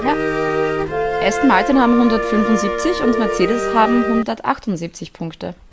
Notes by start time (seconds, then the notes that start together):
0.00 D#3 G4 A#4 D#5
0.87 A3 F4 C5 F5
1.71 A#3 A#4 D5
2.99 A3
3.38 G3 G4 D#5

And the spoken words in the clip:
Ja. Aston Martin haben 175 und Mercedes haben 178 Punkte.